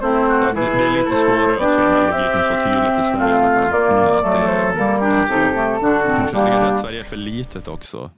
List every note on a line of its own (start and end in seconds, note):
0.00 0.53 A3
0.00 0.51 C4
0.00 0.28 E4
0.00 0.53 C5
0.28 0.54 F#4
0.51 1.06 E3
0.51 1.57 E4
0.51 1.04 G#4
0.51 1.08 B4
1.04 1.56 A3
1.04 1.57 A4
1.04 1.60 C5
1.56 2.09 B3
1.56 2.12 D4
1.56 3.17 G4
1.56 2.11 D5
2.11 3.17 C4
2.11 3.70 C4
2.11 3.16 E5
3.17 3.70 A3
3.17 4.22 F4
3.17 3.71 F5
3.70 4.23 A#3
3.70 4.21 A#3
3.70 4.46 D5
4.21 4.76 F#3
4.21 4.73 A3
4.21 4.99 A4
4.46 4.72 C5
4.74 5.27 G3
4.74 5.01 A#3
4.74 5.27 A#4
4.99 5.27 D4
4.99 5.78 G4
5.27 5.79 C3
5.27 5.53 D#4
5.27 6.32 A4
5.53 5.80 A3
5.80 6.32 D3
5.80 6.04 D4
5.80 6.32 F#4
6.04 6.30 C4
6.32 6.84 G3
6.32 6.86 A#3
6.32 6.85 D4
6.32 6.85 G4